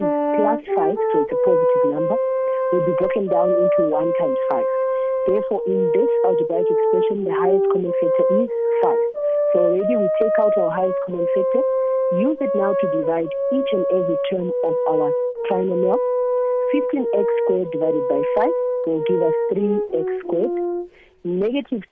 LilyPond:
\new Staff \with { instrumentName = "horn" } { \time 4/4 \tempo 4 = 92 d'4 g'8 a'8 b'4 c''4~ | c''4 d''4 c''2~ | c''8 ais'4. a'4 g'4 | c''4 ais'4 d''4 dis''4~ |
dis''8 cis''8 c''2 cis''4 | b'16 cis''4.~ cis''16 b'4. ais'8 | b'2 ais'4 b'4~ | b'4 ais'4 gis'8 fis'8 f'4 | }